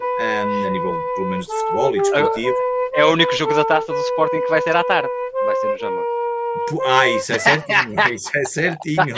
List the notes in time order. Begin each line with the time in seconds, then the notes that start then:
0.00 B4
1.47 A4
1.92 G4
2.15 A4
2.42 B4
2.90 C5
3.16 B4
3.41 A4
3.87 B4
5.32 C5
5.77 A#4
6.77 C5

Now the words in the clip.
hum, a nível pelo menos de futebol e desportivo. É o único jogo da taça do Sporting que vai ser à tarde. Vai ser no Jamor. Ah, isso é certinho, isso é certinho.